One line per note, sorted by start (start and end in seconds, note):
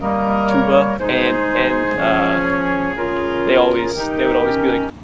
0.00 0.98 G3
0.00 0.98 A#3
0.00 0.99 A#4
0.00 0.48 D#5
0.48 0.98 C#5
0.98 1.96 G#3
0.98 1.97 D#4
0.98 3.94 G#4
0.98 1.96 C5
1.96 2.95 F3
1.96 2.95 C#4
1.96 2.95 C#5
2.95 3.93 C#3
2.95 3.94 F4
2.95 4.90 A#4
3.94 4.90 D#3
3.94 4.42 D#4
3.94 4.90 G4
4.42 4.90 C#4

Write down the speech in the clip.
tuba, and and uh, they always they would always be like,